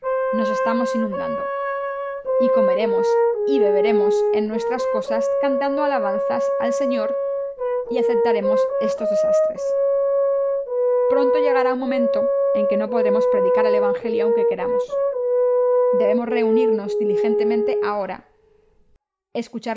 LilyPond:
\new Staff \with { instrumentName = "horn" } { \time 4/4 \tempo 4 = 107 c''2 cis''2 | c''4 ais'4 gis'2 | ais'8 c''8 cis''2.~ | cis''4. b'8 ais'4 c''8 cis''8 |
dis''4 cis''2 b'4~ | b'4 cis''2 b'4~ | b'4 ais'4 b'8 cis''8 b'4~ | b'4 a'4 gis'2 | }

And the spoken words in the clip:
nos estamos inundando, y comeremos y beberemos en nuestras cosas cantando alabanzas al Señor y aceptaremos estos desastres. Pronto llegará un momento en que no podremos predicar el Evangelio aunque queramos. Debemos reunirnos diligentemente ahora, escuchar